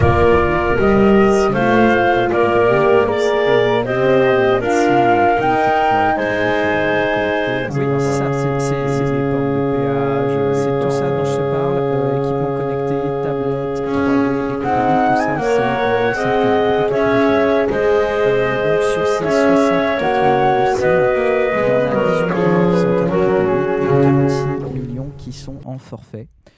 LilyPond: <<
  \new Staff \with { instrumentName = "flute" } { \time 4/4 \tempo 4 = 78 d''4 dis''4 f''4 d''4 | ais'4 dis''4 f''4 g''4 | gis''2 f''2~ | f''1~ |
f''2. fis''8. gis''16 | fis''2 e''4 dis''4~ | dis''4 e''4 fis''4 dis''4~ | dis''4 cis''8 b'8 ais'8 gis'4. | }
  \new Staff \with { instrumentName = "clarinet" } { \time 4/4 ais'2 c''4 ais'4 | d''4 c''4 ais'2 | c''2 gis'2~ | gis'1~ |
gis'1 | cis''4 dis''4 cis''4 c''4~ | c''4 cis''2 b'4~ | b'8 ais'8 gis'4 fis'2 | }
  \new Staff \with { instrumentName = "horn" } { \time 4/4 f'4 g'4 f'4. g'8 | gis'4 g'4 f'4 dis'4~ | dis'2 cis'2~ | cis'1~ |
cis'2. dis'4 | ais'4 gis'2.~ | gis'2 fis'2 | b4 cis'2. | }
  \new Staff \with { instrumentName = "double bass" } { \time 4/4 ais4 g4 a4 ais4~ | ais4 c'4 d'4 dis'4 | gis2 cis2~ | cis1~ |
cis2 cis'4 c'4 | ais4 c'4 cis'4 gis4~ | gis4 cis'4 ais4 b8 ais8 | gis8 fis8 f4 fis4 cis4 | }
>>